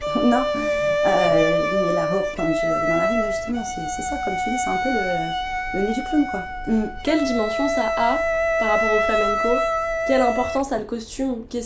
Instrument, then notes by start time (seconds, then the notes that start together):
violin
0.01 D5
2.37 E5
3.52 F#5
7.05 E5